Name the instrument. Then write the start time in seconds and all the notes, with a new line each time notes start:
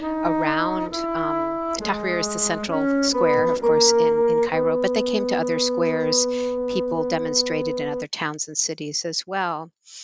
bassoon
0.00 D#4
0.90 E4
1.79 G#3
2.67 C#4
3.11 B3
3.61 A#3
4.48 B3